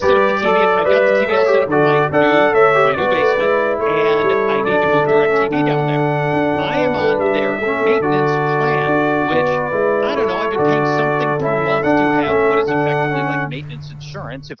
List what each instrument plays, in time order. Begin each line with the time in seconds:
0.00 tuba G3, trombone G4, horn B4, trumpet D5
0.43 tuba F#3, trombone A4, horn D5
0.84 tuba G3, trombone B4, trumpet E5
1.26 tuba A3, trombone A4, horn C#5
1.46 trombone G4
1.66 tuba D3, trombone F#4, horn A4, trumpet D5
2.10 tuba D4, trombone A4, horn D5, trumpet F#5
2.52 tuba A3, horn C#5, trumpet E5
2.74 trombone G4
2.93 tuba B3, trombone F#4, horn B4, trumpet D5
3.18 tuba A3
3.37 tuba G#3, trombone E4
3.78 tuba A3, horn A4, trumpet C#5
4.22 tuba G3
4.63 tuba F#3, trombone D4, trumpet D5
4.84 tuba D3
5.06 tuba A3, trumpet E5
5.29 trombone C#4
5.47 tuba D3, trombone D4, trumpet F#5
6.33 tuba D4
6.55 tuba C#4
6.74 tuba B3, horn B4
6.99 tuba A3
7.18 tuba G3, trumpet E5
7.59 tuba A3, trombone C#4, horn A4
8.00 tuba D3, trombone F#4, trumpet D5
8.85 tuba D4
9.30 tuba B3, horn B4
9.71 tuba G#3, trombone E4
10.13 tuba A3, horn A4, trumpet C#5
10.53 tuba D3, trombone F#4, trumpet D5
11.39 tuba C#4, trombone E4, trumpet E5
11.83 tuba D4, trombone D4, trumpet F#5
12.22 tuba A3, trombone C#4, trumpet E5
12.67 tuba D3, trombone D4, trumpet F#5
13.09 trombone C#4